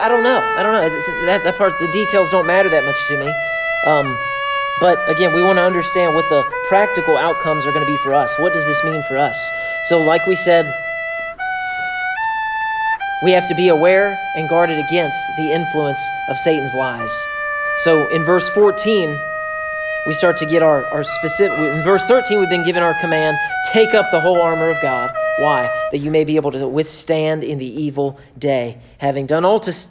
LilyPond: \new Staff \with { instrumentName = "trumpet" } { \time 4/4 \tempo 4 = 74 a'4 b'4 cis''4 d''4 | e''4 cis''4 d''4 cis''4 | b'4 cis''4 d''4 e''4~ | e''2 fis''4 a''4 |
g''1~ | g''4 d''2 dis''4~ | dis''2 e''4 fis''4 | gis''4 fis''4 e''4 dis''4 | }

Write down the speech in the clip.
I don't know. I don't know. That, that part, the details don't matter that much to me. Um, but again, we want to understand what the practical outcomes are going to be for us. What does this mean for us? So, like we said, we have to be aware and guarded against the influence of Satan's lies. So in verse 14, we start to get our, our specific. In verse 13, we've been given our command take up the whole armor of God. Why? That you may be able to withstand in the evil day, having done all to,